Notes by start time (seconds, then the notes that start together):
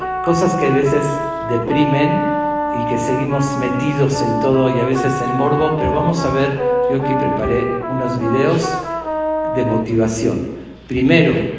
0.00 F#4
0.84 E4
1.69 D4
3.27 C#4
4.11 D4
4.52 E4
4.94 F#4
5.76 D4
6.14 C#4
6.57 B3
7.01 D4
7.41 G4
7.81 E4
8.19 C#4
8.62 F#4
8.83 E4
9.04 D#4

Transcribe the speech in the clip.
cosas que a veces deprimen y que seguimos metidos en todo y a veces el morbo, pero vamos a ver yo aquí preparé unos videos de motivación. Primero,